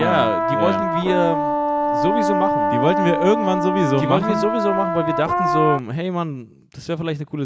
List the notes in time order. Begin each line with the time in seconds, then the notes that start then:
0.00 E4
1.06 D4
4.21 E4
5.28 F4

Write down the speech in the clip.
Ja, die wollten wir sowieso machen. Die wollten wir irgendwann sowieso Die machen. wollten wir sowieso machen, weil wir dachten so, hey Mann, das wäre vielleicht eine coole